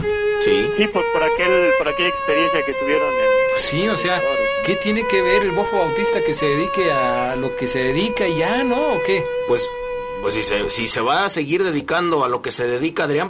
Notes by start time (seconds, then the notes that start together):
0.02 G#4
0.93 A#4
1.37 C5
1.85 C#5
2.72 C5
3.61 C#5
4.99 B4
5.45 A#4
6.36 C#5
7.28 B4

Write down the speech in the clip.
Sí. Sí, por, por, aquel, por aquella experiencia que tuvieron en... Pues Sí, o sea, ¿qué tiene que ver el bofo bautista que se dedique a lo que se dedica y ya, no? ¿O qué? Pues, pues si, se, si se va a seguir dedicando a lo que se dedica Adrián,